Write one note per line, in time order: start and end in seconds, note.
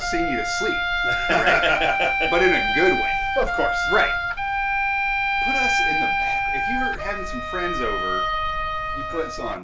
0.00 1.74 F5
1.74 3.46 G5
3.46 4.33 F5
4.36 6.97 G5
6.98 9.57 D#5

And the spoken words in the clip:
sing you to sleep, right? but in a good way, of course. right? Put us in the back. If you're having some friends over, You put put us on,